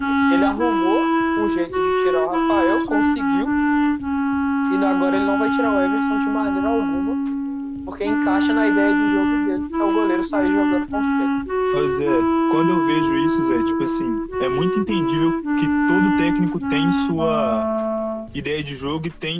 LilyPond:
\new Staff \with { instrumentName = "clarinet" } { \time 4/4 \tempo 4 = 105 cis'4 e'2 fis'4 | e'4 d'8 cis'8 d'4 cis'4~ | cis'1~ | cis'2 d'2~ |
d'4 e'4 d'4 cis'4 | fis'4 e'2.~ | e'4 fis'4 e'4 d'4~ | d'4 cis'4 a2 | }